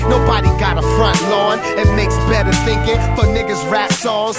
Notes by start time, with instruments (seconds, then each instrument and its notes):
0.00 tuba A3, saxophone C#4 E4, trumpet A4
0.36 tuba D3, saxophone D4 F#4
0.59 saxophone G#4, trumpet B4
0.78 tuba A3, saxophone E4 A4, trumpet C#5
1.19 tuba G#3, saxophone F#4, trumpet D5
1.42 tuba F#3
1.58 tuba G#3, saxophone E4 B4, trumpet E5
1.80 trumpet D5
1.99 tuba A3, saxophone A4, trumpet C#5
2.40 tuba D3, saxophone D4, trumpet F#5
2.79 tuba D4
2.87 trumpet F5
3.19 tuba A3, saxophone C4 C5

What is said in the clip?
Nobody got a front lawn. It makes better thinking for niggas rap songs.